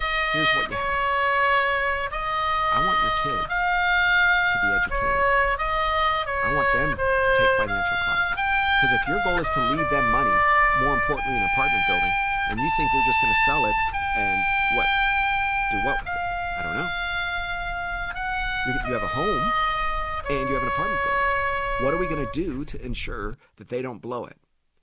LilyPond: \new Staff \with { instrumentName = "oboe" } { \time 4/4 \tempo 4 = 86 dis''4 cis''2 dis''4~ | dis''4 f''2 cis''4 | dis''4 cis''4 c''4 f''4 | g''4 f''8 dis''8 d''2 |
g''2 a''2 | g''2. f''4~ | f''2 fis''4 dis''4~ | dis''4 cis''2. | }